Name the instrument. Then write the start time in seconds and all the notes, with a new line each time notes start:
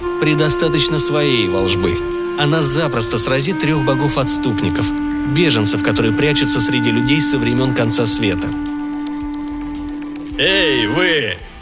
clarinet
0.00 F4
3.47 D#4
4.18 D4
10.46 D#4